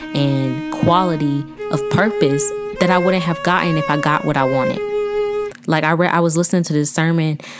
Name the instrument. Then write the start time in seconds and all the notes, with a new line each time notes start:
violin
0.00 D#4
1.57 G#4
2.75 C5
3.15 C#5
4.35 C5
4.74 G#4